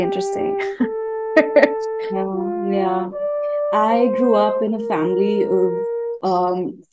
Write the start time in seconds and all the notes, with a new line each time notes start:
0.00 G4
0.80 A4
2.32 F4
3.12 D5
3.89 C5
4.67 A#4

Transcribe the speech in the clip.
interesting. Yeah yeah I grew up in a family of um,